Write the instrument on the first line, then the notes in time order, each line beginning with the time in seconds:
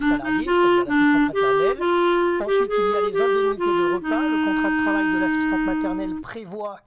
clarinet
0.00 D4
0.22 D#4
0.44 F4
0.86 D4
1.32 G4
1.77 F4
2.45 G4
2.67 G#4
3.11 G4
3.56 F4
4.00 D#4